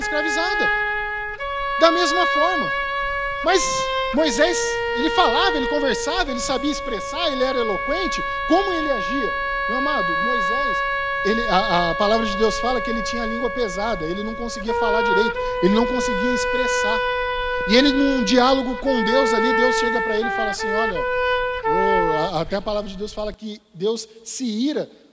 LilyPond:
\new Staff \with { instrumentName = "oboe" } { \time 4/4 \tempo 4 = 86 gis'2 cis''2~ | cis''4 c''4 ais'2~ | ais'4 cis''2.~ | cis''1~ |
cis''1~ | cis''4 ais'4 b'2~ | b'2. a'4~ | a'4 g'8 a'8 b'4 a'4 | }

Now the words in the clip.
escravizada. Da mesma forma. Mas Moisés ele falava, ele conversava, ele sabia expressar, ele era eloquente, como ele agia? Meu amado, Moisés, ele, a, a, palavra de Deus fala que ele tinha a língua pesada, ele não conseguia falar direito, ele não conseguia expressar. E ele, num diálogo com Deus ali, Deus chega para ele e fala assim: Olha, eu, até a palavra de Deus fala que Deus se ira